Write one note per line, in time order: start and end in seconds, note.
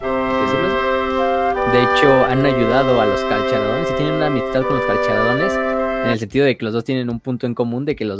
0.00 0.78 C3
0.00 6.14 G4
0.00 1.55 C5
0.00 1.13 E5
0.78 1.53 C4
1.17 1.53 F5
1.53 2.29 B3
1.53 2.30 D5
1.53 2.30 G5
2.29 4.60 C4
2.29 4.60 C5
2.29 4.63 E5
4.60 5.38 B3
4.60 5.75 D5
4.60 5.38 D5
5.38 6.14 C4
5.38 6.14 E5
5.77 6.14 C5